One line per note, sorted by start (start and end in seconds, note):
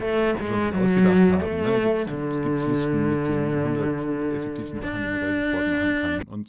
0.00 0.34 A3
0.39 0.72 G#3
0.72 1.39 F#3
1.39 2.06 A3
2.06 4.82 D3
4.82 6.20 D4